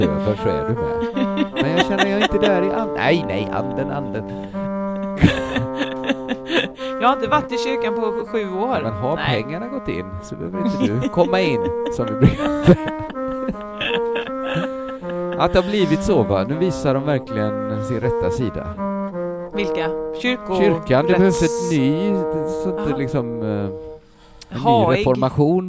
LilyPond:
\new Staff \with { instrumentName = "bassoon" } { \time 4/4 \tempo 4 = 80 g8 a8 ais8 g8 c4 d4 | g,2 g4 c4~ | c4 c'4 ais4 gis4~ | gis2 g8 gis8 ais4 |
c'8 d'8 dis'8 c'8 gis8 ais8 c'4 | f4 g4 c4 c'4 | ais8 gis8 g8 f8 dis4 gis4 | ais4 dis2. | }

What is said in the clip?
över så är du med. Men jag känner jag inte där i anden. Nej, nej, anden, anden. Jag har inte varit i kyrkan på sj- sju år. Men har Nej. pengarna gått in så behöver inte du komma in, som vi brukar säga. Att det har blivit så va, nu visar de verkligen sin rätta sida. Vilka? Kyrko... Kyrkan, det behövs ett ny, det- så att det Aha. liksom, eh, en ny Haig. reformation